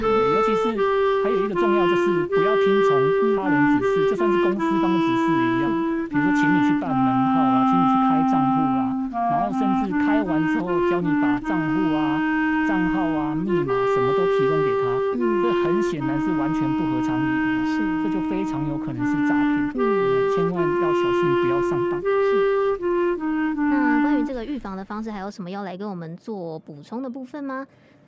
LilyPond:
\new Staff \with { instrumentName = "clarinet" } { \time 4/4 \tempo 4 = 79 a'4 g'4 f'4 g'4~ | g'8 d'8 g'8 f'8 e'2 | d'4 c'2. | ais8 c'8 d'8 dis'8 f'8 d'8 dis'4~ |
dis'4.~ dis'16 f'16 g'2 | f'4 dis'2.~ | dis'4 d'4 g'4 f'4~ | f'4 g'4 f'8 dis'8 d'4 | }